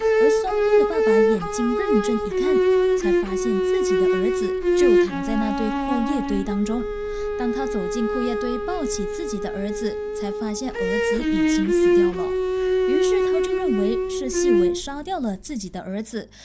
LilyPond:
\new Staff \with { instrumentName = "viola" } { \time 4/4 \tempo 4 = 130 a'4 gis'4 a'4 gis'4~ | gis'4 fis'4. f'8 fis'4~ | fis'2 f'4 cis'4~ | cis'2 gis'2~ |
gis'1~ | gis'2.~ gis'16 ais'8.~ | ais'16 dis'4 f'4 fis'4.~ fis'16~ | fis'2. f'4 | }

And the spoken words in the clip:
而松布的爸爸眼睛认真一看，才发现自己的儿子就躺在那堆枯叶堆当中。当他走进枯叶堆，抱起自己的儿子，才发现儿子已经死掉了。于是他就认为是细伟杀掉了自己的儿子，